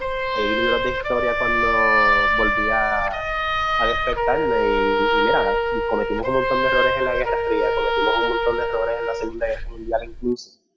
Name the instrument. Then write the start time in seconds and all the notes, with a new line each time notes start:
oboe
0.00 C5
1.03 D5
3.12 D#5
4.15 A#4
6.23 C5
7.24 A#4